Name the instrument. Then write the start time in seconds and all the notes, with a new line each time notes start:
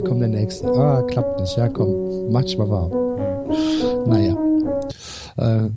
tuba
0.00 F#3
0.63 B3
1.16 C#4
1.76 F#3
2.91 B3
3.18 C#4
3.48 D#4
3.79 B3
4.08 E4
4.34 D#4
4.65 C#4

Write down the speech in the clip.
komm der nächste. Ah, klappt nicht. Ja, komm. Mach mal warm. Hm. Naja. Äh,